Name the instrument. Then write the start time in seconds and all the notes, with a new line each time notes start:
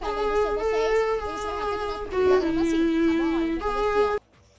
viola
0.02 G#4
0.60 A4
1.19 G#4
2.12 F#4
2.41 E4
3.60 G#4